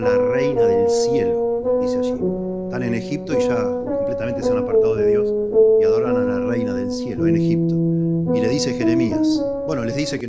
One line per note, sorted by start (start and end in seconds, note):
0.01 0.55 B3
0.55 1.63 A#3
1.63 2.18 B3
2.20 3.30 F#3
3.30 3.85 B3
3.86 4.41 C#4
4.42 4.69 B3
4.69 4.95 A3
4.95 5.50 G#3
5.52 6.05 A3
6.05 7.15 B3
7.17 8.26 E3
8.26 8.80 B3
8.80 9.08 E4
9.10 9.35 D#4
9.35 10.17 C#4